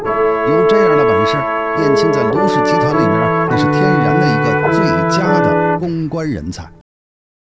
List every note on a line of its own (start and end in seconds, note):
0.00 1.76 A3
0.00 2.34 E4
0.00 5.19 A4
0.00 2.35 C#5
1.76 2.32 G#3
2.32 2.90 F#3
2.32 2.91 D4
2.32 2.90 D5
2.90 3.50 E3
2.90 3.49 E4
2.90 3.48 C#5
3.49 4.64 D3
3.49 4.64 F#4
3.49 5.81 B4
4.64 5.80 E3
4.64 5.23 E4
5.23 5.81 D4
5.23 5.81 G#4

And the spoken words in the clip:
有这样的本事，燕青在卢氏集团里面那是天然的一个最佳的公关人才。